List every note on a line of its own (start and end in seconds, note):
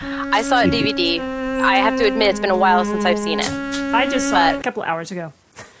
0.01 1.16 C#4
1.16 2.30 C4
2.30 3.45 G#3
3.45 4.60 C#4